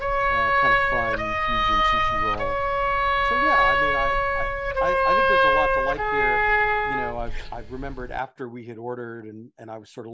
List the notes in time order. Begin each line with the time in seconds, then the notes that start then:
0.00 C#5
1.17 D#5
2.38 C#5
4.75 C5
5.97 G#4